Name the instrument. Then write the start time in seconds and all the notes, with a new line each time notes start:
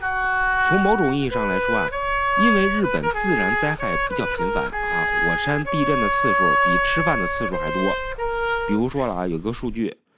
oboe
0.00 F#4
1.30 B4
1.91 C#5
2.83 B4
3.02 A#4
3.13 G#4
3.78 C#5
4.10 B4
4.37 A#4
4.72 G#4
5.65 C#5
7.52 C5
8.18 A#4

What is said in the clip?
从某种意义上来说啊，因为日本自然灾害比较频繁啊，火山地震的次数比吃饭的次数还多。比如说了啊，有个数据